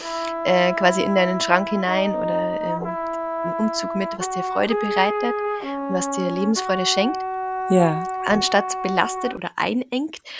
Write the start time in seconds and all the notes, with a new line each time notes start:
0.00 E4
1.87 D#4
2.83 E4
4.19 F#4
4.68 G#4
5.62 C#4
6.55 F#4